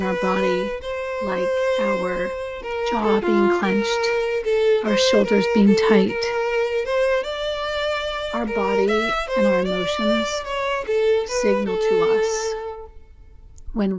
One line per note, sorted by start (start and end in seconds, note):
0.00 0.80 B4
0.81 2.62 C5
2.62 3.02 A#4
3.03 3.22 A4
3.22 3.62 F4
3.62 4.43 A#4
4.44 4.84 A4
4.87 5.23 C5
5.23 5.64 A#4
5.67 6.07 A4
6.07 6.85 A#4
6.85 7.23 C5
7.23 8.44 D5
8.47 8.87 A#4
8.87 9.27 E5
9.27 9.65 C5
9.65 10.44 D5
10.44 10.84 C#5
10.87 11.27 A4
11.28 11.65 B4
11.65 12.86 A4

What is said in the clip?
our body, like our jaw being clenched, our shoulders being tight. Our body and our emotions signal to us when